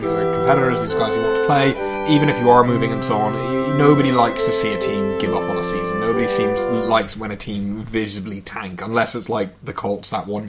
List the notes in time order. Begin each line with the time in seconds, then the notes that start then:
0.00 E3 B3 G4 E5
0.86 A3 C4 A4 F#5
1.73 G3 D4 B4 G5
2.62 C3 C4 G4 E5
3.49 C4
3.93 B3
4.35 A3 A4
4.79 G3
5.23 F3 D5
6.09 G3 B3 G4
6.55 F4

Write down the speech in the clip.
These are competitors. These guys who want to play. Even if you are moving and so on, nobody likes to see a team give up on a season. Nobody seems likes when a team visibly tank, unless it's like the Colts that one